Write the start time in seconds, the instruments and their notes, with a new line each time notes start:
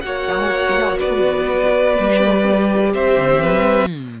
0.00 cello A#3, viola F#4, violin C#5 F#5
0.99 cello B3, violin B4 D5
1.97 cello G3, viola G4
2.94 cello C4, violin C5 E5
3.42 violin B4